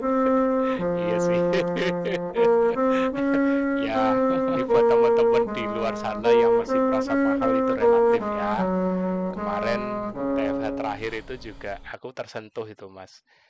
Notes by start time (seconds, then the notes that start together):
0.00 C4
0.78 F3
2.34 A#3
2.74 C4
3.12 C#4
3.93 C4
4.67 A#3
5.45 G#3
6.22 A#3
6.67 C4
7.04 C#4
7.38 C4
7.79 A#3
8.19 G#3
8.56 F#3
9.35 G#3
10.13 C#3